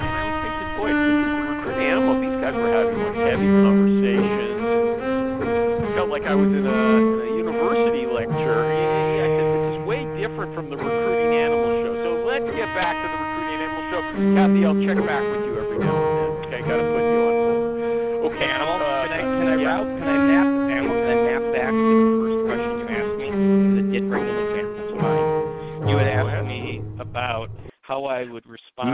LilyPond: \new Staff \with { instrumentName = "double bass" } { \time 4/4 \tempo 4 = 72 dis'4 d'4 c'4 ais8 gis16 ais16 | g4 gis8 ais8 c'8 ais8 gis8 g8 | a4 ais4 dis2~ | dis4 ais2 dis'4~ |
dis'4 g4 gis4 dis4 | ais2 dis'4 c'4 | cis'4 ais4 a4 ais8 gis8 | g4 gis4 dis4 gis,4 | }